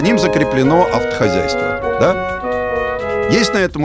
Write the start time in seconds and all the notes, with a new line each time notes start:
0.00 G#3 D#4 C5 G#5
0.60 A#3 A#4 C#5 F#5
0.92 B3 D#5
1.19 C#4 G#4 C#5 F5
1.50 B3
1.81 A#3 F#4 F#5
2.12 F#3
2.41 B3 B4 D#5
2.69 A#3
2.99 G#3 G#4 E5